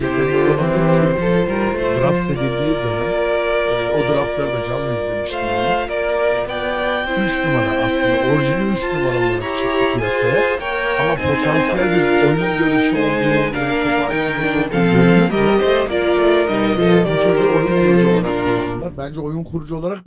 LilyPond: <<
  \new Staff \with { instrumentName = "violin" } { \time 4/4 \tempo 4 = 102 c''1 | d''1~ | d''4 f''4 d''4 g''4~ | g''2. a''4 |
ais''4 gis''4 g''4 gis''4 | f''4 g''4 gis''4 f''4 | g''4 f''4 dis''4 d''4 | dis''4 d''8 c''4. ais'4 | }
  \new Staff \with { instrumentName = "violin" } { \time 4/4 g'4 c'4 a'8 ais'8 c''4 | ais'1~ | ais'4 c''4 ais'4 d''4 | c''1 |
cis''4 c''4 cis''4 c''4 | ais'2 c''4 ais'4~ | ais'4 a'4 ais'8 c''8 ais'4~ | ais'8 a'8 ais'4. a'8 f'4 | }
  \new Staff \with { instrumentName = "viola" } { \time 4/4 e'8 f'8 g'4 f'2~ | f'1~ | f'1 | e'2. f'4 |
g'4 gis'4 ais'4 dis'4 | f'4 dis'2 d'4 | dis'8 d'8 c'4 g'4 f'4 | dis'8 f'8 g'4 f'8. dis'16 d'4 | }
  \new Staff \with { instrumentName = "cello" } { \time 4/4 c8 d8 e4 f8 g8 a8 f8 | ais1~ | ais4 a4 ais4 b4 | c'2. f'4 |
e'4 f'4 ais4 c'4 | d'4 dis'4 gis4 ais4 | dis4 f4 g8 a8 ais8 a8 | g8 f8 dis4 f4 ais,4 | }
>>